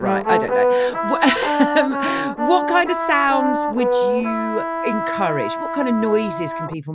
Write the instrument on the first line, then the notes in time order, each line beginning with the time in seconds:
trombone
0.01 G3
0.24 A3
0.48 B3
0.93 E4
1.44 D4
1.90 C#4
2.37 D4
2.85 E4
3.28 D4
3.77 B3
4.23 E4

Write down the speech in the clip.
right. I don't know. What, um, what kind of sounds would you encourage? What kind of noises can people